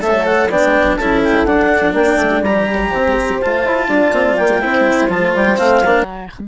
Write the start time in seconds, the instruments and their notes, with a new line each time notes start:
0.00 bassoon A3, cello A4, horn C#5, clarinet E5
0.25 clarinet F#5
0.49 bassoon B3, cello D4, horn D5, clarinet G5
0.95 bassoon C#4, cello E4, horn A4, clarinet A5
1.23 clarinet G5
1.45 bassoon D4, cello D4, clarinet F#5
1.93 bassoon A#3, horn D5, clarinet G5
2.16 bassoon A3
2.42 bassoon G3, cello G4, clarinet A#5
2.90 bassoon C4, horn C5
3.40 bassoon F4, cello F4, clarinet A5
3.65 bassoon E4
3.87 bassoon D4, horn D5
4.13 bassoon C4
4.36 bassoon A#3, clarinet G5
4.60 bassoon C4, cello E4, horn C5
5.08 bassoon F3, cello F4, clarinet A5
5.34 bassoon G3, clarinet G5
5.56 bassoon A3, cello C4, clarinet F5
5.85 bassoon A#3, cello D4